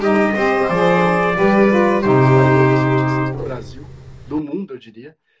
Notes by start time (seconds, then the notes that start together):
0.00 G3 D#4 G4 D#5
0.34 C4 G4 C5
0.69 F3 G#4 D5
1.34 G3 G4 B4
1.68 F4
2.02 C3 D#4 G4 C5